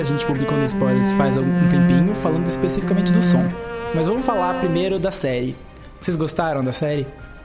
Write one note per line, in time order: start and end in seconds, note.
0.00 0.35 A#3
0.36 0.70 A3
0.70 1.39 G3
1.39 2.08 F3
2.08 2.78 C3
2.81 3.50 F3
3.50 4.19 A#3
4.19 4.89 C4